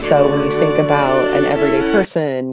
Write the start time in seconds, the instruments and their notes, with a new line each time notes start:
0.00 cello D3, viola A3, violin F#4 D5
1.03 cello D4, viola F#4, violin A4
1.51 cello C#4, viola E4, violin E5
1.78 violin F#5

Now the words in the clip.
so when you think about an everyday person,